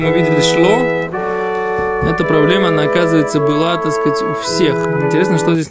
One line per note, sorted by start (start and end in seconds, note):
0.00 1.10 E3
0.00 1.12 B3
0.00 1.11 G#4
0.00 1.10 E5
1.10 2.21 F#3
1.10 2.22 F#4
1.10 2.19 A4
1.10 3.34 D5
2.19 3.32 G#3
2.19 4.98 E4
2.19 3.30 B4
3.34 4.45 A3
3.34 4.45 A4
3.34 4.43 C#5
4.43 5.55 E3
4.43 5.55 G#4
4.43 5.54 B4
4.98 5.54 D4